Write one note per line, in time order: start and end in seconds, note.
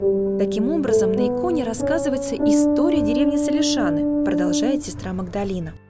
0.00 0.86 G3
0.86 1.16 A3
1.16 1.76 B3
1.78 2.38 C#4
2.39 4.77 D4